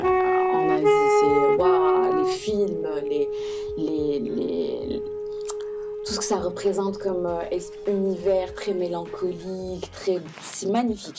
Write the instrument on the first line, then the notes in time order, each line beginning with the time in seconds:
saxophone
0.01 F#4
0.80 G#4
1.58 F#4
2.36 G#4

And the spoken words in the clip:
euh, en Asie. C'est waouh, les films, les, les, les- tout ce que ça représente comme univers très mélancolique, très, c'est magnifique.